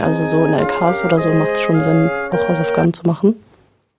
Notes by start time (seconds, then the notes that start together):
0.00 C4 D#4 G#4 G#5
0.58 C#4 F4 F5
0.85 G4 A#4
1.16 G#3 G#4 C5 D#5
1.74 C#4 C#5 F5
2.30 A#3 A#4 G5